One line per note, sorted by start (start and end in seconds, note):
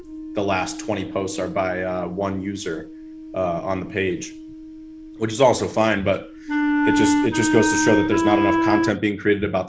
0.00 6.47 D#4
6.47 7.28 D4
7.29 8.09 D#4
8.09 8.90 E4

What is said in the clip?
the last 20 posts are by uh, one user uh, on the page, which is also fine, but it just it just goes to show that there's not enough content being created about